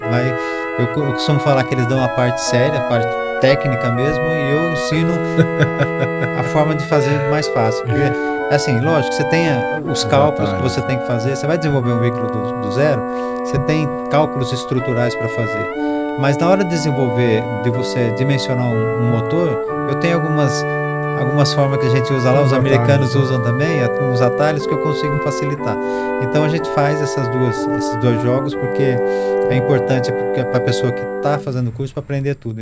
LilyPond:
<<
  \new Staff \with { instrumentName = "trumpet" } { \time 4/4 \tempo 4 = 61 e''4 fis''4 gis''4 fis''8 e''8 | dis''4 e''2. | fis''4 g''4 fis''2 | d''2. e''4 |
fis''2 e''2 | d''2 cis''4 d''4~ | d''4 c''4 b'4 a'4~ | a'4 g'2. | }
  \new Staff \with { instrumentName = "horn" } { \time 4/4 b'2 e''8 dis''8 cis''4 | b'2. cis''8 b'8 | a'4 b'4 cis''2 | b'2. a'4~ |
a'4 b'2 a'4~ | a'1~ | a'8 g'4 fis'8 g'2~ | g'8 fis'8 d'2. | }
  \new Staff \with { instrumentName = "trombone" } { \time 4/4 gis'4 fis'4 e'4 fis'4~ | fis'4 gis'2 a'8 g'8 | fis'8 e'8 d'4 cis'2 | fis'2. e'4 |
d'2. cis'4 | fis'2 e'4 d'8 c'8 | b4 c'4 d'4 e'4 | d'8. c'16 b2. | }
  \new Staff \with { instrumentName = "tuba" } { \time 4/4 e'4 dis'4 cis'8 b8 ais4 | b4 e2 a4 | d'8 cis'8 b4 ais2 | b2. cis'4 |
d'4 b4 g4 a4 | d2 a4 fis4 | g4 a4 b4 cis'4 | d'4 g2. | }
>>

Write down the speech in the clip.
Mas eu, eu costumo falar que eles dão a parte séria, a parte técnica mesmo, e eu ensino a, a forma de fazer mais fácil. Porque, assim, lógico, você tem a- os Os cálculos que atalhos, você né? tem que fazer, você vai desenvolver um veículo do, do zero, você tem cálculos estruturais para fazer. Mas na hora de desenvolver, de você dimensionar um, um motor, eu tenho algumas algumas formas que a gente usa lá, Uns os americanos atalhos, né? usam também, a- uns atalhos que eu consigo facilitar. Então a gente faz essas duas, esses dois jogos porque é importante para a pessoa que está fazendo o curso para aprender tudo.